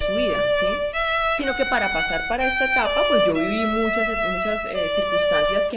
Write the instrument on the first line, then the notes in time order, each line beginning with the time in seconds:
violin
0.00 D5
0.93 E5
1.42 F#5
2.39 G5
2.84 D5
3.34 E5
4.74 D5